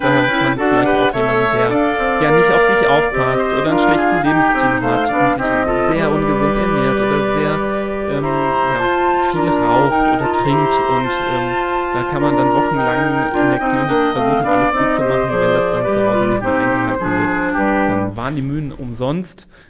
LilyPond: <<
  \new Staff \with { instrumentName = "flute" } { \time 4/4 \tempo 4 = 106 g''4 fis''4 e''4 f''4~ | f''4. dis''4 f''4 g''8~ | g''8 f''4 dis''4 d''4.~ | d''2~ d''8 ais''4 a''8~ |
a''8 ais''4 g''8 a''16 ais''4~ ais''16 a''8~ | a''4. ais''4 g''4.~ | g''4 f''4 dis''4 d''4~ | d''4 c''2 b'4 | }
  \new Staff \with { instrumentName = "oboe" } { \time 4/4 b'4 a'8 b'8 cis''4 d''4~ | d''2 c''8 ais'8 gis'8 g'8~ | g'8 c''8 d''8 g'8 a'8 b'4.~ | b'2~ b'8 c''4.~ |
c''8 ais'2 c''4.~ | c''4. ais'2~ ais'8 | dis''4. d''4 c''4. | b'4 g'4 gis'4 g'4 | }
  \new Staff \with { instrumentName = "clarinet" } { \time 4/4 d'8 e'8 fis'8 g'8 a'2 | ais'4. g'4 f'4 dis'8~ | dis'4 d'8 dis'8 f'8 g'4.~ | g'2.~ g'8 f'8~ |
f'4. dis'8 f'8 g'4 f'8~ | f'2~ f'8 dis'4 f'8 | dis'8 d'8 c'8 d'8 dis'8 g'8 gis'4 | g'8 f'8 dis'4 d'2 | }
  \new Staff \with { instrumentName = "bassoon" } { \time 4/4 b8 cis'8 d'4 a4 d'8 c'8 | ais4. c'4 d'4 dis'8 | c'8 a8 b8 c'4 g4.~ | g2~ g8 e'4 f'8~ |
f'8 d'4 dis'4 e'4 f'8~ | f'4. d'4 dis'4 d'8 | c'8 ais8 a8 b8 c'4 f4 | g4 c'4 f4 g4 | }
>>